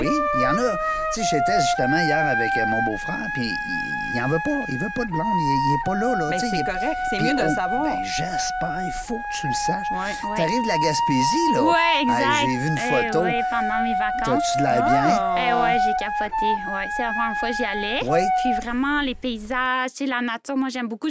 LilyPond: \new Staff \with { instrumentName = "flute" } { \time 4/4 \tempo 4 = 103 d''4 dis''4 f''4 g''4~ | g''4 gis''2.~ | gis''8. ais''4~ ais''16 fis''2~ | fis''2.~ fis''8 gis''8~ |
gis''4. ais''2~ ais''8~ | ais''4. gis''4 fis''4.~ | fis''8 f''2 fis''4 gis''8 | a''8 gis''2~ gis''8 fis''4 | }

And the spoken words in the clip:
oui, il y en a. Tu sais, j'étais justement hier avec euh, mon beau-frère, puis il, il en veut pas. Il veut pas de blonde. Il, il est pas là. là Ben, Tu c'est est- correct. C'est mieux de on- le savoir. Ben, j'espère. Il faut que tu le saches. Ouais. Ouais. T'arrives de la Gaspésie, là. Ouais, Hey, exact. J'ai vu une Eh photo. ouais, pendant mes vacances. T'as-tu de l'air bien? Ah. Eh ouais, j'ai capoté. Ouais, c'est la première fois que j'y allais. Oui. Puis vraiment, les paysages, tu sais, la nature, moi, j'aime beaucoup.